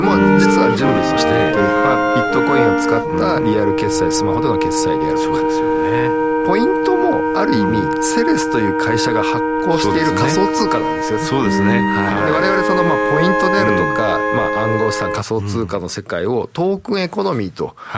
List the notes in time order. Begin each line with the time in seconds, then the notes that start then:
0.00 G3 D4 A#4
0.39 A4
0.77 C4 D#4 G4 D#5
1.14 A#3
1.51 G#3 C5 F5
2.28 A#3 D4 A#4
3.04 D#3 D#4 G5
9.88 D#4
11.40 G3 A#5
12.14 G#3 C5 G#5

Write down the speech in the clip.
もう実は準備もしていて、うんね、まあビットコインを使ったリアル決済、うん、スマホでの決済であるとか。そうですよね。ポイントもある意味、セレスという会社が発行している仮想通貨なんですよね。そうですね。はい。で、我々その、まあ、ポイントであるとか、まあ、暗号資産仮想通貨の世界をトークンエコノミーと